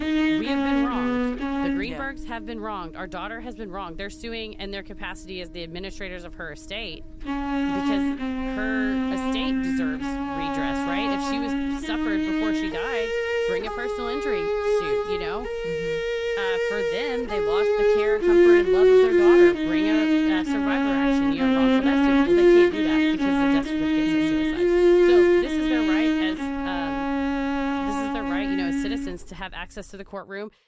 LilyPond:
\new Staff \with { instrumentName = "viola" } { \time 4/4 \tempo 4 = 66 dis'8 cis'8 b8 cis'8 dis'2~ | dis'1 | cis'4 c'2 cis'4~ | cis'4 dis'4 ais'4 gis'4~ |
gis'4 ais'2 gis'4 | f'8 fis'8 f'8 dis'4 cis'4 c'8 | cis'8 f'8 dis'8 cis'8 dis'4 f'4 | dis'4 cis'2. | }